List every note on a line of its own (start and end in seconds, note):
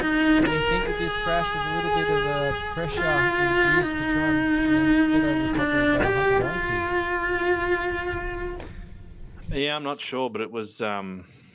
0.00 0.43 D#4
0.46 0.86 A#4
0.86 2.96 G#4
2.96 3.82 F4
3.82 5.53 D#4
5.57 6.00 D4
6.03 6.41 G4
6.41 8.56 F4